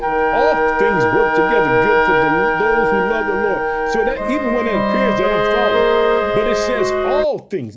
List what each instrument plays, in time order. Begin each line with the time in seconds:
0.00 bassoon D#3, clarinet D#4, oboe A#4, flute G5
4.15 bassoon G#3, oboe C5, flute D#5
4.70 bassoon G3
5.19 bassoon G#3, clarinet G#4
5.72 bassoon A#3
6.21 bassoon G#3
6.74 clarinet F#4